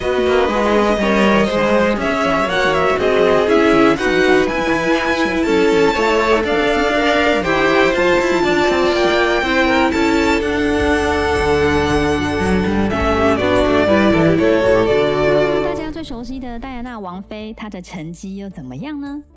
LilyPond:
<<
  \new Staff \with { instrumentName = "violin" } { \time 4/4 \tempo 4 = 121 dis''1 | e''4 fis''8 e''8 dis''4 e''4 | fis''4 gis''2 a''4~ | a''4 f''2 g''4 |
a''2 g''2 | a''4 fis''2.~ | fis''2 e''4 d''4~ | d''4 cis''4 d''2 | }
  \new Staff \with { instrumentName = "violin" } { \time 4/4 b'2 cis''4 c''4 | cis''2 gis'2 | b'2. a'4 | cis''4 d''2 c''4~ |
c''4 d''2 c''8 ais'8 | a'1~ | a'2~ a'8 g'8 fis'4 | b'8 a'16 g'16 a'2. | }
  \new Staff \with { instrumentName = "viola" } { \time 4/4 fis'4 gis'4 ais'4 gis'4~ | gis'4 fis'2 e'4 | fis'4 e'2. | a'2 ais'4 g'4 |
f'2. e'4~ | e'4 d'2.~ | d'2 cis'4 d'4 | e'4. fis'16 g'16 fis'2 | }
  \new Staff \with { instrumentName = "cello" } { \time 4/4 b8 ais8 gis4 g4 gis4 | cis'4 ais4 c'4 cis'4 | dis'4 e'2 cis'4 | a4 d'2 e'4 |
f'8 e'8 d'8 c'8 ais4 c'4 | cis'4 d'2 d4~ | d4 fis8 g8 a4 b8 a8 | g8 e8 a8 a,8 d2 | }
>>